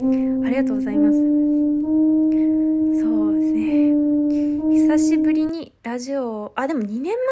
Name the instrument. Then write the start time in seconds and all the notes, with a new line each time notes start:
tuba
0.00 C4
0.92 D4
1.83 D#4
3.67 D4
4.58 D#4